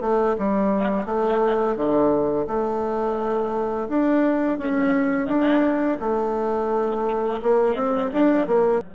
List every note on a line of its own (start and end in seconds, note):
0.00 0.35 A3
0.38 1.05 G3
1.05 1.76 A3
1.76 2.46 D3
2.47 3.88 A3
3.88 4.58 D4
4.58 5.27 C#4
5.27 5.98 D4
6.00 7.41 A3
7.42 7.75 A#3
7.75 8.10 C4
8.13 8.47 D4
8.47 8.81 A#3